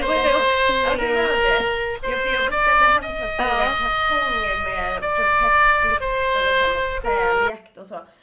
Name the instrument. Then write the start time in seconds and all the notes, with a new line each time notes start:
oboe
0.00 C5
0.97 A#4
2.03 C5
2.50 D5
3.01 D#5
5.00 D5
6.00 C5
7.03 A#4